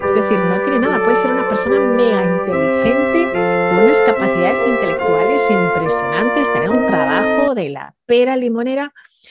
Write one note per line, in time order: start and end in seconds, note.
0.00 0.82 G3
0.00 0.82 G4
0.00 0.82 B4
0.00 2.51 D5
0.82 1.64 F#3
0.82 1.24 A4
0.82 1.66 A4
1.25 1.44 B4
1.44 1.64 C5
1.64 2.48 G3
1.64 3.34 G4
1.64 2.48 B4
2.51 3.32 C4
2.51 5.85 C5
2.51 3.34 E5
3.32 3.73 F3
3.32 4.17 A4
3.32 4.14 F5
3.76 4.16 A3
4.14 4.58 C4
4.14 4.99 G4
4.14 4.98 E5
4.59 5.00 A#3
4.98 5.84 A3
4.98 6.65 F4
4.98 5.82 F5
5.84 6.67 A#3
5.84 7.08 A#4
5.84 6.68 D5
6.67 7.48 C4
6.67 7.48 D#4
6.67 7.48 D#5
7.08 7.48 A4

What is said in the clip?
Es decir, no tiene nada. Puede ser una persona mega inteligente, con unas capacidades intelectuales impresionantes, tener un trabajo de la pera limonera.